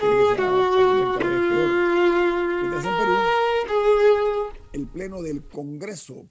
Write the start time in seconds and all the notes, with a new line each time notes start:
0.00 G#4
0.38 F#4
1.21 F4
2.83 A#4
3.68 G#4